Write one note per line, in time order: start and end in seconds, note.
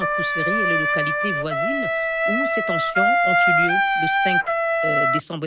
0.00 1.46 D5
1.49 2.95 E5
2.95 3.68 F5
3.68 4.42 G5
4.45 5.20 E5